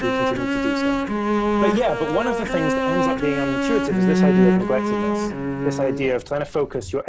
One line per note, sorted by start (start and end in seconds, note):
0.00 0.35 C4
0.36 1.07 C#4
1.07 1.75 G#3
1.75 2.46 A#3
2.48 3.18 C4
3.19 3.90 C#4
3.90 4.60 F#3
4.60 5.31 G#3
5.31 6.02 C#3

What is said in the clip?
we continue to do so. But yeah, but one of the things that ends up being unintuitive is this idea of neglectedness, this idea of trying to focus your